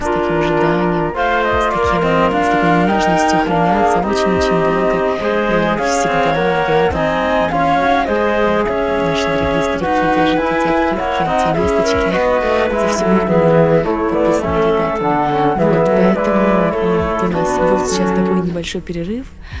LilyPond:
<<
  \new Staff \with { instrumentName = "flute" } { \time 4/4 \tempo 4 = 104 ais'2 f''8 dis''8 d''8 dis''8 | f''4 g''4 f''4 dis''4~ | dis''2 f''4 fis''4 | gis''4 f''4 dis''4 e''4~ |
e''4 fis''4 gis''4 fis''4 | e''4 dis''4 e''2 | cis''8 d''8 e''4 fis''4 e''4 | d''4 cis''4 b'4 a'4 | }
  \new Staff \with { instrumentName = "clarinet" } { \time 4/4 f'2 c''4 ais'4~ | ais'2~ ais'8 gis'8 g'4~ | g'4 c''4 cis''2 | dis''4 cis''4 c''4 cis''4~ |
cis''4 b'2 cis''8 dis''8 | gis'8 ais'8 b'4. a'8 gis'4 | e'4 a'2 gis'8 a'8 | b'4 a'4 fis'2 | }
  \new Staff \with { instrumentName = "trombone" } { \time 4/4 d'2 f'2~ | f'4 dis'4 d'4 dis'4~ | dis'4 gis'2 ais'4 | dis'4 f'8 fis'8 gis'2~ |
gis'4 fis'4 e'4. dis'8 | e'4 fis'4 e'4 b4 | a8 b8 cis'4 d'8 cis'8 b4 | e'2 d'4 cis'4 | }
  \new Staff \with { instrumentName = "cello" } { \time 4/4 ais2 a4 ais8 c'8 | d'4 dis'4 ais4 c'4~ | c'4 gis4 cis'8 c'8 ais4 | c'4 cis'4 gis4 cis'4~ |
cis'4 dis'4 e'4 ais8 c'8 | cis'4 b8 a8 gis8 fis8 e4 | a2 d4 e8 fis8 | gis4 a4 b4 fis4 | }
>>